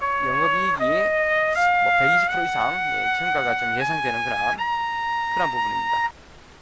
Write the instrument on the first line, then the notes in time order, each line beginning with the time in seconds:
trumpet
0.00 C#5
0.79 D#5
1.55 F5
2.29 F#5
3.79 G#5
4.57 A#5